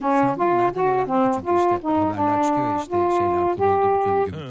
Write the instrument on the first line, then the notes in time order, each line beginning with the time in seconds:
saxophone
0.00 C#4
0.36 F4
0.72 F#4
1.06 C4
1.43 F4
1.81 D#4
2.14 D4
2.86 F4
3.56 G4